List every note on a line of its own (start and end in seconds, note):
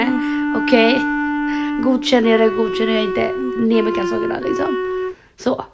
0.00 2.20 D4
2.21 3.67 F#4
3.69 4.37 F4
4.37 5.11 F#4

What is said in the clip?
Mm. Okej. Godkänner jag det, godkänner jag inte. Ner med kalsongerna liksom. Så.